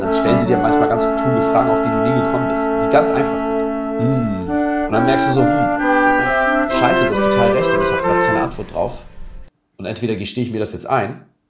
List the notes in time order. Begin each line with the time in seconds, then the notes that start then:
0.00 A3 C#4 A4 E5
0.24 G3
0.43 F#3 D4 F#5
0.66 D3
0.91 A3 C#4 E5
4.45 D4 F#5
4.91 C#4 E4 G5
5.34 D4 F5
5.78 B3 G4 G5
6.22 C4 E5
6.46 D4
6.69 C3 E4 C5
6.91 F4
7.11 G3 G4 B4 D5
7.53 E3 C5
7.79 B4
8.02 F3 F4 A4
8.26 E4